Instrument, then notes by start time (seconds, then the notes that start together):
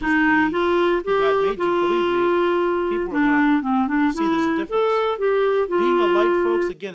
clarinet
0.01 D#4
0.50 F4
1.04 G4
1.57 F4
3.11 D4
3.62 C4
3.87 D4
4.13 E4
4.68 A4
5.18 G4
5.68 F4